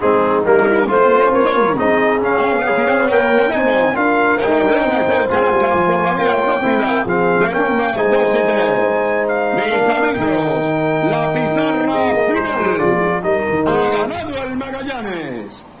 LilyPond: <<
  \new Staff \with { instrumentName = "trumpet" } { \time 4/4 \tempo 4 = 136 gis'4 ais'4 c''4 cis''4 | dis''4 f''2 g''4 | gis''4 f''4 g''2 | gis''2 g''2 |
f''4 g''4 gis''2~ | gis''4 f''2 g''4~ | g''2. dis''4 | c''4 d''4 dis''4 c''4 | }
  \new Staff \with { instrumentName = "horn" } { \time 4/4 dis'2 c''4. ais'8 | gis'2 cis''2 | c''4 ais'2 c''4~ | c''2 cis''4 c''8 ais'8 |
gis'4 ais'4 c''2~ | c''2 ais'2~ | ais'2. gis'4~ | gis'2 ais'4. gis'8 | }
  \new Staff \with { instrumentName = "trombone" } { \time 4/4 c'4 ais4 f'2 | dis'4 cis'4 gis'4 ais'4 | dis'4 f'4 dis'2 | f'2. e'4 |
c'4 cis'4 dis'2~ | dis'2 d'4 dis'4~ | dis'1~ | dis'4 f'4 dis'2 | }
  \new Staff \with { instrumentName = "tuba" } { \time 4/4 gis4 g4 a4 ais4 | c'4 cis'4. c'8 ais4 | c'4 d'4 dis'8 d'8 c'8 ais8 | gis8 g8 f4 ais4 c'4 |
f4 ais4 gis2~ | gis2 ais4 dis4~ | dis2 dis'4 c'8 ais8 | gis8 fis8 f4 g8 dis8 gis4 | }
>>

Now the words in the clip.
Cruz Rondón ha retirado el noveno de los Leones del Caracas por la vía rápida del 1, 2 y 3. Mis amigos, la pizarra final. Ha ganado el Magallanes